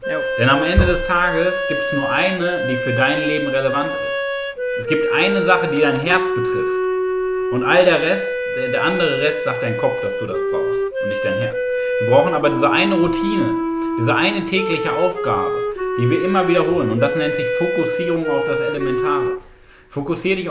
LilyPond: \new Staff \with { instrumentName = "clarinet" } { \time 4/4 \tempo 4 = 99 c''2 cis''2 | c''2 cis''4. b'8 | ais'2 fis'2~ | fis'4 b'2.~ |
b'4 g'4 c''4 b'4~ | b'8 e'2.~ e'8 | a'4 gis'4 fis'2 | b'2 ais'4 fis'4 | }